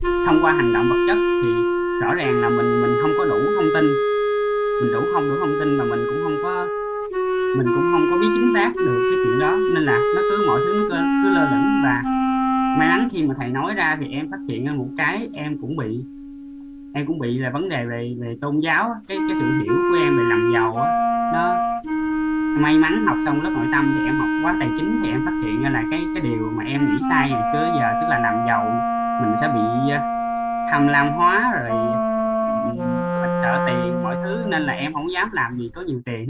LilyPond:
\new Staff \with { instrumentName = "clarinet" } { \time 4/4 \tempo 4 = 55 f'2 gis'2~ | gis'2~ gis'8 fis'8 f'4 | fis'4 gis'4 cis'4 c'4 | cis'1~ |
cis'4. dis'8 f'4 ais4 | dis'1~ | dis'8 d'16 c'16 ais2.~ | ais4 a4 f2 | }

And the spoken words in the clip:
thông qua hành động vật chất thì rõ ràng là mình mình không có đủ thông tin. Mình đủ không đủ thông tin và mình cũng không có mình cũng không có biết chính xác được cái chuyện đó. Nên là nó cứ mọi thứ nó cứ, cứ lơ lửng và may mắn khi mà thầy nói ra thì em phát hiện ra một cái em cũng bị em cũng bị là vấn đề về về tôn giáo cái cái sự hiểu của em về làm giàu nó may mắn học xong lớp nội tâm thì em học quá tài chính thì em phát hiện ra là cái cái điều mà em nghĩ sai ngày xưa giờ tức là làm giàu mình sẽ bị tham lam hóa rồi mình sợ tiền mọi thứ nên là em không dám làm gì có nhiều tiền